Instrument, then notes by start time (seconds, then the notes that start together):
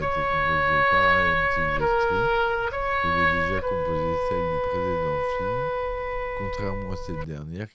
oboe
0.00 C#5
1.80 A#4
2.71 C#5
3.62 B4